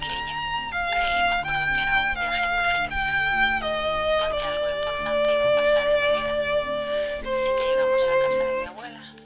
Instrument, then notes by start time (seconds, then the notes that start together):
violin
0.00 A#5
0.71 F5
1.44 G5
2.15 F5
2.90 G5
3.61 D#5
4.32 D5
7.24 C5